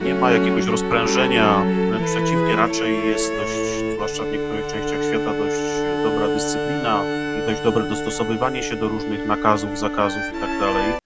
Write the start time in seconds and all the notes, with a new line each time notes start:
0.00 F#3 A3 C#4 F#4
0.66 C#4 F#4 A4
1.01 G3
1.34 F#3
1.66 A4
1.96 E3 E4 B4
2.33 G#4
2.65 A3 A4 C#5
3.33 A2
3.98 D3 D4 F#5
9.01 D4
9.99 G5
10.31 C#4 E4 A5
10.67 B3 D5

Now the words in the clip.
nie ma jakiegoś rozprężenia, wręcz przeciwnie, raczej jest dość, zwłaszcza w niektórych częściach świata, dość dobra dyscyplina, i dość dobre dostosowywanie się do różnych nakazów, zakazów i tak dalej.